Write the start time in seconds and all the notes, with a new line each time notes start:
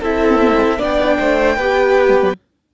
0.00 C4 E4 A4 E5
0.77 B3 D4 D5 G5
1.19 A3 C5
1.56 B3 G4 B4